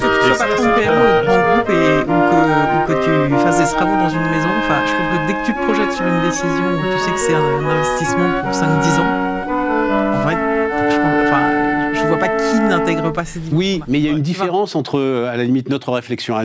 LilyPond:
<<
  \new Staff \with { instrumentName = "flute" } { \time 4/4 \tempo 4 = 146 dis''4. f''8 g''4 f''4 | dis''4 f''4 g''4 dis''4 | f''4 g''4 gis''2~ | gis''1~ |
gis''8 ais''2 gis''4. | fis''1 | e''2 fis''2~ | fis''4 e''2. | }
  \new Staff \with { instrumentName = "oboe" } { \time 4/4 ais'4 c''8 d''8 dis''4 d''4 | c''4 ais'2 c''4 | ais'2 c''2~ | c''4. cis''4 dis''4 cis''8~ |
cis''2~ cis''8 dis''4 cis''8~ | cis''8 ais'2~ ais'8 b'4~ | b'4 a'2.~ | a'1 | }
  \new Staff \with { instrumentName = "clarinet" } { \time 4/4 g'4 gis'4 ais'4. gis'8 | g'4 f'4 dis'8 f'8 g'4 | f'4 dis'2.~ | dis'4. f'4 dis'4 f'8~ |
f'8 fis'2. f'8~ | f'8 cis'2~ cis'8 d'4~ | d'4 cis'4 d'2~ | d'2 cis'2 | }
  \new Staff \with { instrumentName = "bassoon" } { \time 4/4 dis'4 gis4 dis4 ais4 | c'4 d'4 dis'4 c'4 | d'4 dis'4 gis2~ | gis4. cis'4 c'4 cis'8~ |
cis'8 fis8 gis8 ais4 b4 cis'8~ | cis'8 fis2~ fis8 b8 a8 | g4 a4 d2~ | d4 a2. | }
>>